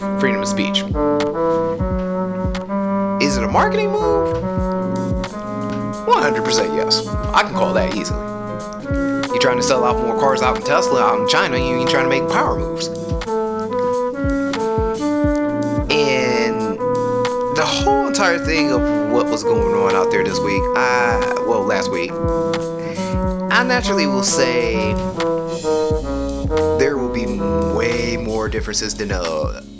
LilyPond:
\new Staff \with { instrumentName = "bassoon" } { \time 4/4 \tempo 4 = 68 g4 d8 e8 fis4 g4 | fis8 e8 fis4 gis4 a4 | gis8 fis8 gis4 cis'8 b8 a4 | b4 e2 a8 b8 |
cis'8 a8 d'4 a4 b4 | cis'4 d'4 ais4 b4~ | b4 e4 fis4 g8 e8 | fis8 e8 dis8 cis8 dis8 b,8 e4 | }